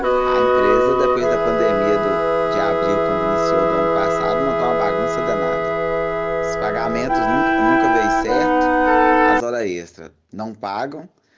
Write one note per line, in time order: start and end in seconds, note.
0.00 1.18 B3
0.00 1.18 F#4
0.00 8.84 B4
0.00 1.17 D#5
1.17 7.06 E3
1.17 7.08 G#4
1.17 7.06 E5
7.06 8.24 E4
7.06 8.27 E4
7.06 8.24 G5
8.25 9.40 B3
8.25 9.40 D#4
8.25 9.40 F#5
8.86 9.40 A4